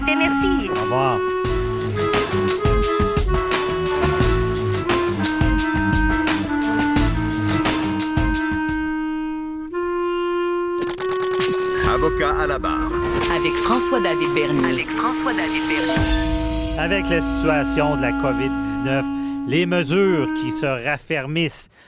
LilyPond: \new Staff \with { instrumentName = "clarinet" } { \time 4/4 \tempo 4 = 93 cis'4 fis'2 gis'8 fis'8 | gis'4 fis'2~ fis'8 f'8 | dis'2 d'4 dis'4~ | dis'2. f'4~ |
f'4 fis'2~ fis'8 dis'8 | f'2. dis'4~ | dis'2 cis'2~ | cis'2. dis'4 | }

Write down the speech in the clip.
fait merci. Au revoir. Avocat à la barre. Avec François-David Bernier. Avec François-David Bernier. Avec la situation de la COVID-19, les mesures qui se raffermissent,